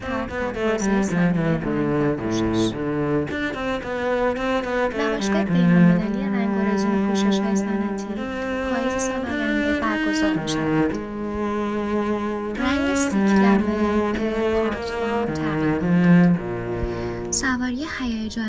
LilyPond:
\new Staff \with { instrumentName = "cello" } { \time 4/4 \tempo 4 = 110 c'8 b8 a8 g8 f8 e8 d4 | a,4 d4 d'8 c'8 b4 | c'8 b8 a8 g8 f4 g4~ | g2. c'4~ |
c'4 d'4 dis'4 dis4 | gis2. cis'4 | g4 gis4 a4 ais4 | dis4 f4 ais,2 | }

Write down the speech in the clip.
طرح در حوزه صنایع رنگ و پوشش نمایشگاه بین المللی رنگ و رزین و پوشش های سنتی پاییز سال آینده برگزار می شود. رنگ سیکلمه به پارت فام تغییر نام داد. سواری هیجان